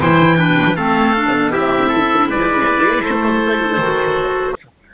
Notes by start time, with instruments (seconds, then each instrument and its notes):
0.00 double bass E3, clarinet E4, trumpet C5, oboe G5
0.37 clarinet D4, trumpet B4
0.75 double bass A3, clarinet C4, trumpet A4, oboe F5
1.15 clarinet D4
1.51 double bass C4, clarinet E4, trumpet G4, oboe E5
1.88 trumpet A4
2.29 double bass G#3, trumpet B4, oboe D5
3.02 double bass A3, trumpet A4, oboe C5
3.77 double bass D#3, clarinet F#4